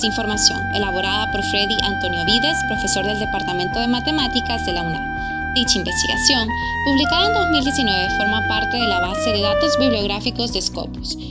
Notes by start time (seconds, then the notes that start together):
0.00 G5
5.86 A5
6.47 A#5
7.02 F5
7.63 G5
8.78 F5
9.09 D#5
9.39 D5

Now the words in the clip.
de información, elaborada por Freddy Antonio Vides, profesor del Departamento de Matemáticas de la UNAM. Dicha investigación, publicada en 2019, forma parte de la base de datos bibliográficos de Scopus,